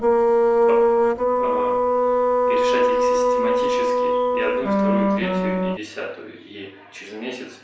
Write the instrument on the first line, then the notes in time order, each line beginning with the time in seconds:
bassoon
0.00 A#3
1.16 B3
4.64 G3
5.20 F#3